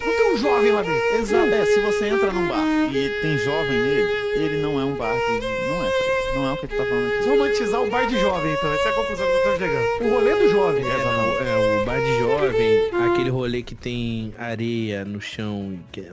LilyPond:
\new Staff \with { instrumentName = "violin" } { \time 4/4 \tempo 4 = 144 ais'4 gis'4 ais'4 gis'4~ | gis'4 g'8 f'8 dis'4 gis'4~ | gis'1 | ais'4 c''2. |
gis'2. ais'8 c''8 | cis''2 c''4 ais'4 | gis'2 cis''4. c''8~ | c''8 ais'4 a'16 g'16 a'4 f'4 | }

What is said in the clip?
Não tem um jovem lá dentro. Exato. É, se você entra num bar e tem jovem nele, ele não é um bar de. de- Não é, tá ligado? Não é o que a gente tá falando aqui. Romantizar o bar de jovem, então. Essa é a conclusão que nós estamos chegando. O rolê do jovem. É, não, é, o bar de jovem, aquele rolê que tem areia no chão é